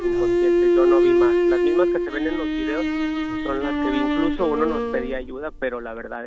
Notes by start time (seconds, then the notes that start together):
0.00 F4
2.08 D#4
3.61 D4
4.38 A#3